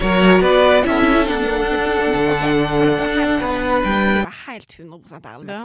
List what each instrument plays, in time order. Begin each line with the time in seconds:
0.00 cello F#3, viola F#4, violin A#4 C#5
0.41 cello B3, violin B4 D5
0.84 cello C#4, viola E4, violin A4 E5
1.27 cello D4, viola D4, violin F#5
2.13 cello D3
2.98 cello D4
3.40 cello B3, violin B4
3.84 cello G3, violin G5